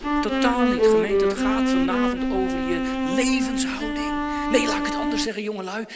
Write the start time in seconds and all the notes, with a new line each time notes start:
0.03 D4
0.28 C4
0.54 B3
0.78 A3
1.08 G3
1.36 C4
1.89 B3
2.16 C4
3.79 D4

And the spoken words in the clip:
Totaal niet, gemeente. Het gaat vanavond over je levenshouding. Nee, laat ik het anders zeggen, jongelui.